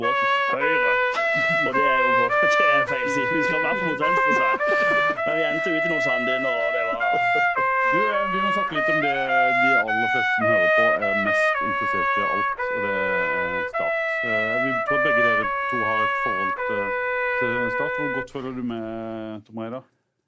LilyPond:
\new Staff \with { instrumentName = "trumpet" } { \time 4/4 \tempo 4 = 105 cis''4 b'4 e''4 c''4 | d''4 b'2 c''4 | d''4 e''2.~ | e''16 f''4 c''4 cis''4 dis''8 f''16 |
fis''16 f''4 fis''4 dis''4 e''8 dis''16~ | dis''16 cis''4.~ cis''16 b'2 | e''2 d''4 cis''4~ | cis''4 b'2. | }